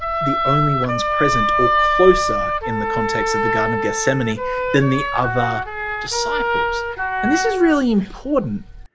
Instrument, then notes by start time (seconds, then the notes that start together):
oboe
0.00 E5
0.87 D5
2.60 A4
4.36 B4
4.79 C#5
5.21 F#4
5.65 G#4
6.11 A#4
6.96 F#4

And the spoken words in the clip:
the only ones present or closer in the context of the Garden of Gethsemane than the other disciples. And this is really important